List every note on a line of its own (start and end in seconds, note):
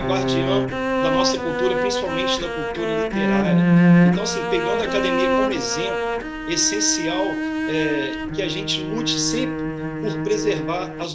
0.00 0.68 C3
0.71 1.36 C4
1.36 2.05 B3
2.06 2.40 C4
2.41 2.75 A#3
2.76 3.11 A3
3.12 3.44 G3
3.44 4.13 F3
4.15 4.84 A#3
4.85 5.51 C4
5.51 6.20 A#3
6.21 8.28 D#4
8.29 11.04 D#3